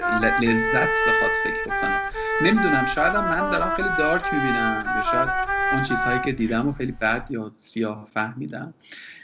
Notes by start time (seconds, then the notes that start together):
0.00 F4
0.20 G4
0.45 A4
1.68 G4
2.14 A4
2.55 G4
2.95 F#4
3.14 E4
3.38 D4
3.58 E4
3.78 F#4
4.21 G4
4.84 F#4
5.04 E4
5.25 F#4
5.46 G4
5.88 F#4